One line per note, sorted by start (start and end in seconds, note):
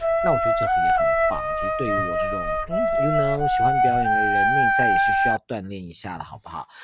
0.00 0.66 E5
0.66 0.97 F#5
0.97 1.31 E5
1.31 2.66 D#5
2.69 3.36 E5
3.37 4.03 F#5
4.03 5.37 G5